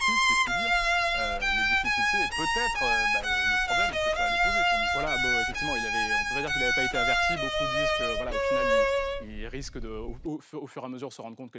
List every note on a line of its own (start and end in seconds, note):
0.00 0.46 C6
0.47 1.39 F5
1.41 1.84 G5
1.84 2.30 G#5
2.31 2.75 A#5
2.75 3.21 G#5
3.23 3.68 F#5
3.68 3.91 F5
3.92 4.15 D#5
4.15 5.06 F5
5.06 5.52 F#5
5.54 6.46 G#5
6.46 6.93 F#5
6.93 7.36 F5
7.36 8.28 D#5
8.32 9.24 C#5